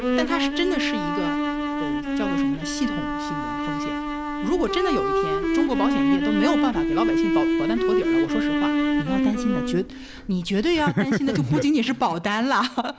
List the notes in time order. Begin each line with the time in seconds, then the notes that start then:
0.00 B3
0.27 C#4
0.51 D4
2.03 C#4
2.60 D4
4.67 G4
5.42 E4
5.71 C#4
6.19 D4
6.74 E4
7.76 F#4
8.03 E4
8.28 D4
9.05 C4
9.33 B3